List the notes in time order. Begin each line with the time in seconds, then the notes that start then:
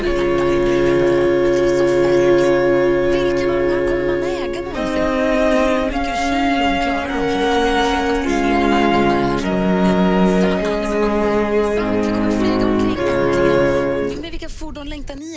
0.00 C#3 F4 G#4 C#5
4.71 C4 D#4 D#5
5.92 C#4 F5
7.07 A#3 A#4 F#5
8.24 G#3 F4 F5
9.41 F#3 A#4 D#5
10.61 G#3 G#4
11.76 G#2 C4
12.37 F#4
12.95 C#3 G#3 F4 C#5